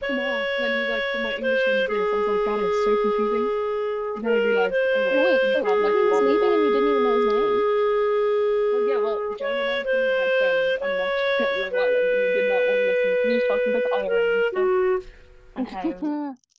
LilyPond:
\new Staff \with { instrumentName = "clarinet" } { \time 4/4 \tempo 4 = 128 cis''2. c''4 | gis'1~ | gis'4 ais'4 c''2 | gis'1~ |
gis'1 | cis''4 c''2 cis''4~ | cis''4 b'2.~ | b'2 ais'4 fis'4 | }